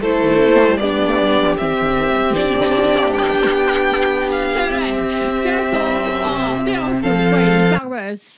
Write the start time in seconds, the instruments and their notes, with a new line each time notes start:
0.00 cello A3, viola E4, violin A4 C5
0.77 cello B3, viola D4, violin G4 D5
1.57 viola C4, cello C4, violin E5
2.35 viola D4, violin D5
3.12 cello B3, violin G5
4.31 violin F5
4.68 viola C4, cello C4, violin E5
6.26 cello C3
7.01 cello F3, violin A4 F5